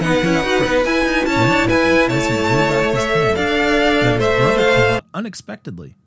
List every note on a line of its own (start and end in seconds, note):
0.00 0.23 B3
0.00 0.22 D#4
0.00 1.28 B4
0.00 0.83 F#5
0.22 0.43 C#4
0.22 0.43 E4
0.43 0.64 D#4
0.43 0.63 F#4
0.63 0.85 B3
0.63 0.84 D#4
0.85 1.04 E4
0.85 2.93 E4
0.85 1.25 G#5
1.04 1.25 D#4
1.25 1.47 C#4
1.25 1.67 C#5
1.25 1.67 A5
1.48 1.68 D4
1.67 2.10 E4
1.67 2.08 B4
1.67 2.08 G#5
2.08 3.35 A3
2.08 3.33 C#5
2.08 2.92 A5
2.93 4.99 A4
2.93 3.35 E5
3.35 4.18 D4
3.35 4.17 D5
3.35 4.18 F5
4.17 4.99 A3
4.17 4.99 C5
4.17 4.58 E5
4.58 4.99 F5